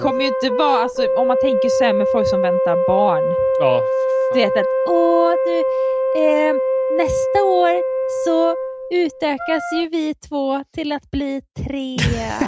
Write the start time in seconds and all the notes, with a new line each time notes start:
0.00 C5
0.46 B4
0.95 C5
9.37 F5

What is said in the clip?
kommer ju inte vara, alltså, om man tänker så här med folk som väntar barn. Ja, fy fan. Du vet att, åh, du, eh, nästa år så utökas ju vi två till att bli tre.